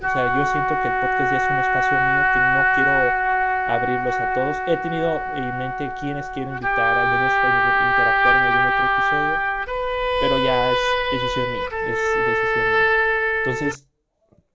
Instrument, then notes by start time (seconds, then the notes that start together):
oboe
0.00 F#4
6.61 G4
9.67 B4
11.70 A4